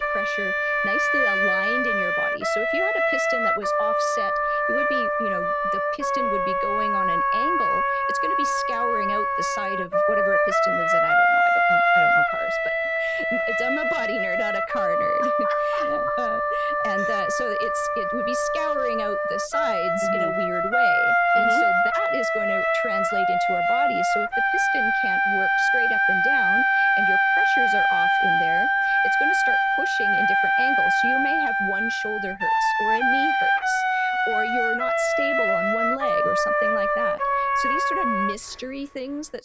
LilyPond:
\new Staff \with { instrumentName = "trumpet" } { \time 4/4 \tempo 4 = 50 d''2 e''4 d''4~ | d''4 cis''2.~ | cis''16 d''8 e''8 f''4 e''4.~ e''16~ | e''16 d''2.~ d''8.~ |
d''16 e''4 f''4 e''4 f''8.~ | f''16 g''2.~ g''8.~ | g''2. a''8 g''8 | fis''4 e''4 d''4 cis''4 | }